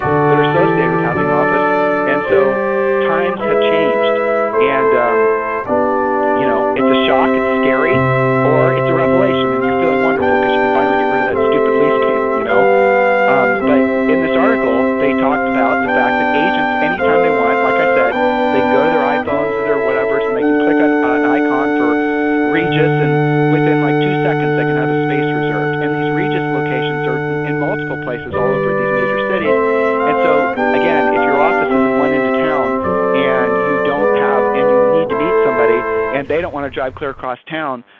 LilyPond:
<<
  \new Staff \with { instrumentName = "trumpet" } { \time 4/4 \tempo 4 = 53 d''2. e''4 | c''4 d''4 e''2~ | e''8 f''8 g''4 e''4 f''4 | e''4. f''8 g''4 f''4 |
g''4 e''4 fis''2~ | fis''1~ | fis''4 d''4 e''8 f''8 g''8 f''8 | e''4 d''2 c''4 | }
  \new Staff \with { instrumentName = "horn" } { \time 4/4 a'4 d'4 c''4 b'4 | a'4 g'2.~ | g'1~ | g'2. c''4 |
b'4 a'2.~ | a'1~ | a'4 b'4 c''4 g'4~ | g'4 a'4 b'4 a'4 | }
  \new Staff \with { instrumentName = "trombone" } { \time 4/4 fis'8 g'8 a'4 g'4 e'4~ | e'4 d'4 c'2~ | c'4 d'4 c'4 b4 | c'2 d'4 c'4 |
d'4 e'4 d'2~ | d'1~ | d'2 c'4 d'4 | c'2 b4 e'4 | }
  \new Staff \with { instrumentName = "tuba" } { \time 4/4 d8 e8 fis4 g4 gis4 | a4 b4 c'4 c4 | c'4 b4 a4 g4 | c'2 b4 a4 |
b4 cis'4 d'2 | d1~ | d4 g4 a4 b4 | c'4 fis4 gis4 a4 | }
>>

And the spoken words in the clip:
that are associated with having office. And so times have changed. And, um, you know, it's a shock, it's scary. or it's a revelation and you're feeling wonderful because you can finally get rid of that stupid lease payment, you know. Um, but in this article, they talked about the fact that agents, anytime they want, like I said, they can go to their iPhones or their whatevers and they can click on uh, an icon for Regus, and within like two seconds, they can have a space reserved. And these Regus locations are in multiple places all over these major cities. And so, again, if your office is in one end of town and you don't have and you need to meet somebody and they don't want to drive clear across town,